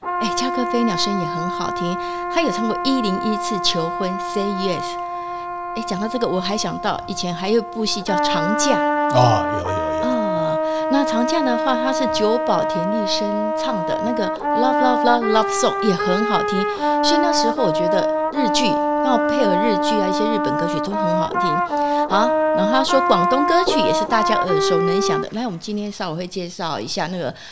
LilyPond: \new Staff \with { instrumentName = "trombone" } { \time 4/4 \tempo 4 = 76 f'1~ | f'1~ | f'2~ f'16 d'4.~ d'16~ | d'16 dis'2.~ dis'8.~ |
dis'2~ dis'16 d'4 g'8.~ | g'16 gis'4 d'4 dis'4 d'8.~ | d'2~ d'8 dis'8 f'8 d'8 | dis'4 f'4 dis'8 f'8 g'4 | }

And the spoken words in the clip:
哎，恰克飞鸟声音也很好听。他有唱过《一零一次求婚》，Say Yes。哎，讲到这个，我还想到以前还有一部戏叫《长假》。哦，有有有哦，那长假的话，它是久保田利伸唱的那个 Love Love Love Love Song 也很好听，所以那时候我觉得日剧然后配合日剧啊，一些日本歌曲都很好听。好，然后他说广东歌曲也是大家耳熟能详的。来，我们今天稍微会介绍一下那个